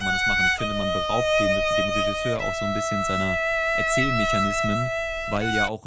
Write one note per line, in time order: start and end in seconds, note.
0.00 0.58 F#5
0.58 2.38 D#5
2.39 5.39 E5
5.40 5.69 F#5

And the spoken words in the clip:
man das machen? Ich finde, man beraubt den, dem Regisseur auch so ein bisschen seiner Erzählmechanismen, weil ja auch